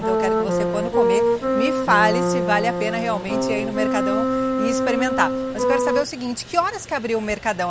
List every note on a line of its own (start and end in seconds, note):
0.00 0.45 A3
0.45 0.91 F3
0.91 1.37 A#3
1.41 1.86 C4
1.86 3.25 F3
3.26 3.72 C3
3.72 5.55 C4
5.55 6.01 B3